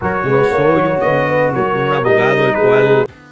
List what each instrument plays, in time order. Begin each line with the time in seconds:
0.01 tuba F#3, trombone F#4, horn A#4, trumpet C#5
0.24 tuba G#3, horn B4
0.51 tuba A#3, horn C#5
0.74 tuba F#3
1.00 tuba B3, trumpet D#5
1.27 horn B4
1.54 tuba F#3, horn A#4, trumpet C#5
2.04 tuba G3, trombone D#4, trumpet D#5
2.54 tuba G#3, horn G#4, trumpet B4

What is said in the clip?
no soy un, abogado el cual